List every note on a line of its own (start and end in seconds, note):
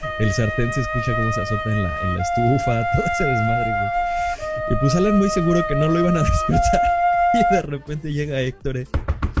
0.00 2.18 D#5
2.18 4.36 F5
4.38 6.51 D#5
6.51 7.60 F5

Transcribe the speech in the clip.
el sartén se escucha cómo se azota en la, en la estufa, todo ese desmadre, güey. Y pues Alan muy seguro que no lo iban a despertar. Y de repente llega Héctor, eh,